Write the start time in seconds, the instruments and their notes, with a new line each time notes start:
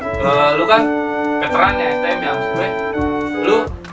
0.00 tuba C#4, trombone E4, horn A4, trumpet E5
0.73 tuba D4, trombone D4, trumpet F#5
1.47 tuba B3, horn B4, trumpet G5
2.20 tuba C#4, trombone E4, horn A4
2.92 tuba D4, trombone F#4, trumpet F#5
3.33 trombone G#4, horn B4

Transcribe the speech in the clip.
eh, lu kan veteran ya STM ya, maksud gue. Lu